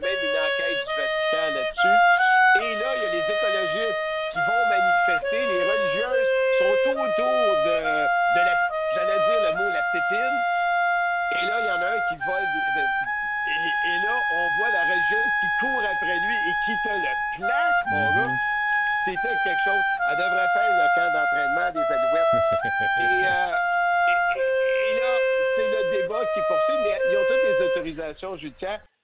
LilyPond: \new Staff \with { instrumentName = "clarinet" } { \time 4/4 \tempo 4 = 69 cis''4 dis''4 f''8 fis''8 dis''4~ | dis''4 f''4 cis''4 c''4 | dis''4 f''4 dis''4 f''4~ | f''2 g''4 gis''4~ |
gis''1 | f''8 g''8 gis''4 g''4 f''4~ | f''4 e''4 g''4 f''4 | c''2 dis''4 c''4 | }